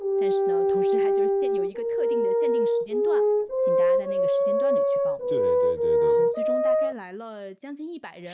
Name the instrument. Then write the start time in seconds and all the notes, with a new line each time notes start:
horn
0.00 G4
1.74 A#4
2.87 G#4
3.49 C5
4.03 C#5
5.19 B4
5.76 A#4
6.34 D#5